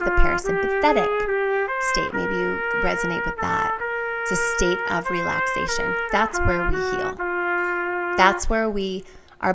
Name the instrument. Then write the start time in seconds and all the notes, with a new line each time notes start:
trumpet
0.00 F4
0.44 G4
0.85 G#4
1.27 G4
1.67 C5
2.12 A#4
3.37 A4
3.79 A#4
5.04 C5
5.68 A#4
6.09 A4
6.33 F4
6.72 F#4
7.18 F4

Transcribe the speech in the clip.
the parasympathetic state. Maybe you resonate with that. It's a state of relaxation. That's where we heal. That's where we, our